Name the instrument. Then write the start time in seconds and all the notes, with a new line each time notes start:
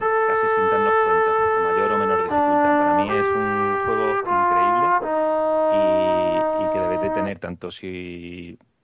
trombone
0.00 A4
2.29 D4
3.08 G4
4.24 F4
5.02 D#4